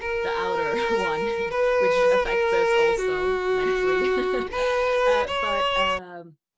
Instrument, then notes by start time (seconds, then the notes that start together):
violin
0.00 A#4
1.50 B4
2.25 A#4
2.98 F#4
4.51 B4
5.27 C#5